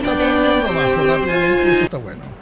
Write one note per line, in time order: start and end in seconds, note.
0.00 0.66 B3
0.00 0.62 D4
0.00 0.65 D5
0.00 1.26 G5
0.65 1.28 C4
0.65 1.28 G4
0.65 1.87 C5
1.26 1.59 F4
1.26 1.87 F4
1.26 1.87 G#5
1.60 1.87 D#4